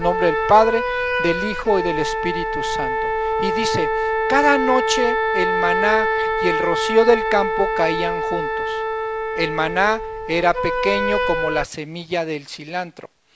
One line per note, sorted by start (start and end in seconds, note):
0.00 0.54 A4
0.54 1.65 B4
1.65 10.54 A4
10.54 11.65 B4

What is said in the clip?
nombre del Padre, del Hijo y del Espíritu Santo. Y dice, cada noche el maná y el rocío del campo caían juntos. El maná era pequeño como la semilla del cilantro